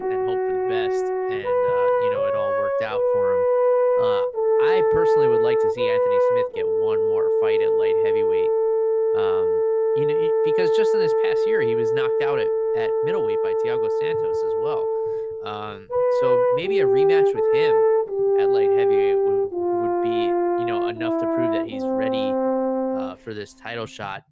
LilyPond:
\new Staff \with { instrumentName = "horn" } { \time 4/4 \tempo 4 = 83 fis'2 b'4 cis''4 | b'2 a'2 | b'4 a'2.~ | a'1~ |
a'1~ | a'2 b'4 g'4 | a'4 g'2 f'4~ | f'4 e'4 c'2 | }